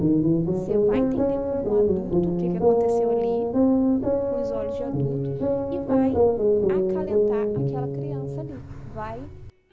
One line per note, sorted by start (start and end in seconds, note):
0.00 0.22 D#3
0.22 0.46 E3
0.46 0.68 F#3
0.68 0.91 G#3
0.92 1.15 C4
1.17 1.64 C#4
1.64 1.87 G#3
1.87 2.10 F#3
2.11 2.58 F3
2.60 3.53 A#3
3.53 4.00 C4
4.02 4.93 C#4
4.93 5.40 C#3
5.40 5.87 C#4
5.88 6.12 C4
6.14 6.37 A#3
6.37 6.61 G#3
6.62 7.09 F#3
7.09 7.55 G#3
7.55 8.50 C#3